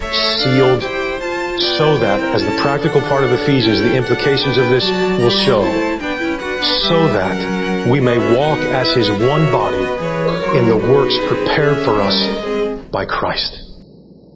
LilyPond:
<<
  \new Staff \with { instrumentName = "violin" } { \time 4/4 \tempo 4 = 150 e''4 f''4 g''4 a''4 | g''2 a''4 fis''4~ | fis''4 g''4 fis''4 g''4 | a''4 ais''16 b''16 ais''8 a''4 g''4 |
fis''4 e''4 fis''2 | dis''8 e''8 fis''4 e''8 fis''8 e''4 | dis''4 cis''2 b'4~ | b'4 e''4. dis''4. | }
  \new Staff \with { instrumentName = "violin" } { \time 4/4 cis''4 d''4 c''2 | d''4 c''8 ais'8 a'2~ | a'2. b'4 | d''2 c''4 b'4~ |
b'2 ais'2 | fis'4 b'2 cis''4 | b'2 ais'4 fis'4 | gis'2 ais'4 gis'4 | }
  \new Staff \with { instrumentName = "viola" } { \time 4/4 a'2 g'4 f'4~ | f'4 e'2 d'4~ | d'4 e'4 d'2 | fis'4 g'8 fis'8 e'4 d'8 e'8 |
fis'8 d'8 g'4 cis'2 | b8 cis'8 dis'4 e'8 dis'8 cis'16 fis'8.~ | fis'4 gis'4 fis'8 e'8 dis'4~ | dis'4 cis'2 c'4 | }
  \new Staff \with { instrumentName = "cello" } { \time 4/4 a4 d'4 e'4 f'4 | b4 c'4 cis'4 d'4~ | d'4 cis'4 d'4 b4 | fis4 g4 a4 b8 cis'8 |
d'8 b8 g4 fis2 | b4 b,4 b4 ais4 | b4 e4 fis4 b,4 | c'4 cis'4 g4 gis4 | }
>>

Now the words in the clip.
sealed, so that, as the practical part of Ephesians, the implications of this will show, so that we may walk as his one body in the works prepared for us by Christ.